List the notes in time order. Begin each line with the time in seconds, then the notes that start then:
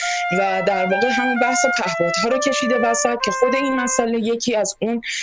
0.00 F5
0.45 E5
0.70 F5
0.90 G5
1.35 F5
1.83 E5
2.30 D5
3.19 C5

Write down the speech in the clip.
و در واقع همون بحث پهپادها رو کشیده وسط که خود این مسئله یکی از اون